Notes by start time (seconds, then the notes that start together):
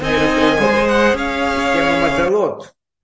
0.00 C4 D#4 D#5 G#5
0.57 G#3 G#4 C5
0.87 F#5
1.13 C#4 C#5 F5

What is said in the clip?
мира природы, система Мазалот,